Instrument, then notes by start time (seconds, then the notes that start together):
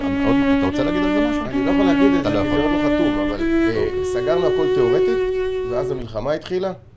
viola
0.00 C#4
0.72 D4
1.51 C#4
2.24 D4
3.38 E4
3.74 F#4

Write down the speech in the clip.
עוד, אתה רוצה להגיד על זה משהו? אני לא יכול להגיד את זה, לא כי יכול. זה עוד לא חתום, אבל אה, אוקיי. סגרנו הכל תיאורטית, ואז המלחמה התחילה,